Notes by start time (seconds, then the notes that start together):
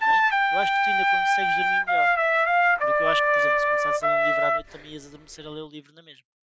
0.00 A5
0.31 G5
1.87 F5
2.16 E5
2.46 F5
2.80 D5
4.01 E5